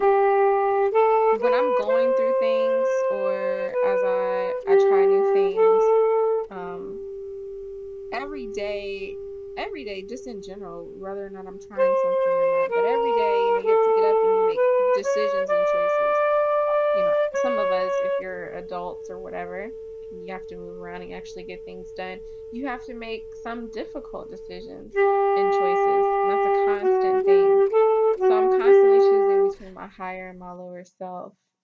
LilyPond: \new Staff \with { instrumentName = "saxophone" } { \time 4/4 \tempo 4 = 65 g'4 a'8 b'8 c''2 | b'4 g'4 a'4 g'4~ | g'1~ | g'8. c''4 ais'4 a'4 b'16~ |
b'16 cis''8 d''2 cis''4 a'16~ | a'1~ | a'2. g'4~ | g'4 fis'8 g'8 a'8 fis'8 g'4 | }